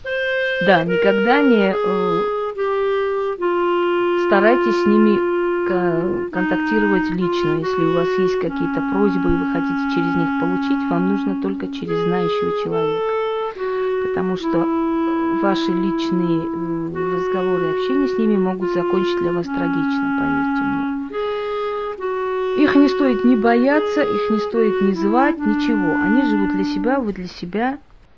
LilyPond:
\new Staff \with { instrumentName = "clarinet" } { \time 4/4 \tempo 4 = 71 c''4 ais'4 gis'4 g'4 | f'2.~ f'8 dis'8~ | dis'8 f'8 fis'4 cis'2~ | cis'2 gis'4 a'4 |
fis'4 e'2. | fis'2 f'4 cis'4~ | cis'4 gis'4 fis'2 | gis'4 fis'8 e'8 d'2 | }